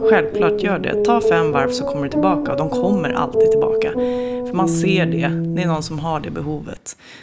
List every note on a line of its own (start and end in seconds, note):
0.00 0.30 A3
0.33 0.60 G#3
0.60 0.90 F#3
0.90 1.20 G#3
1.21 1.51 A3
1.52 1.78 B3
1.78 2.08 C#4
2.12 2.42 D4
2.44 2.70 C#4
2.70 3.31 B3
3.33 3.93 A3
3.94 4.55 B3
4.55 5.76 E3